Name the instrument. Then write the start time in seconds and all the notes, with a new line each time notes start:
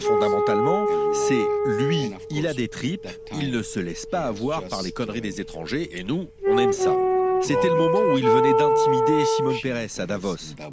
saxophone
0.00 G#4
2.11 A4
6.39 G4
6.74 F#4
7.49 B4
8.19 A4